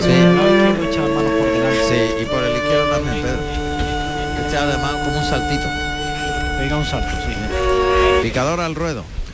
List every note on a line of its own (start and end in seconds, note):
0.00 0.38 F3
0.00 0.76 F4
0.00 7.50 A4
0.00 0.76 D5
0.38 0.75 G3
0.76 2.24 A3
0.76 2.26 E4
0.76 2.25 C#5
2.24 7.49 D3
2.24 7.50 D4
2.24 3.00 D5
3.03 8.23 F#5
7.50 8.23 A#3
7.50 8.23 F#4
7.50 8.23 C#5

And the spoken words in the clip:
Y Sí. por el lado izquierdo echa las manos por delante. Sí, y por el izquierdo también, Pedro. Este además como un saltito. Pega un salto, sí. Picador al ruedo.